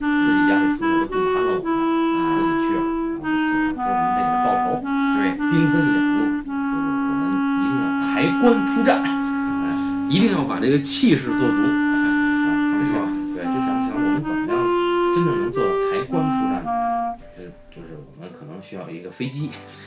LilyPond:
\new Staff \with { instrumentName = "clarinet" } { \time 4/4 \tempo 4 = 112 d'4. e'8 fis'4 e'4~ | e'2 dis'4 b4~ | b4 cis'4 d'2 | cis'1~ |
cis'1~ | cis'4 d'2.~ | d'4 c'4 d'8 dis'8 f'4~ | f'4 g'4 c'4 ais4 | }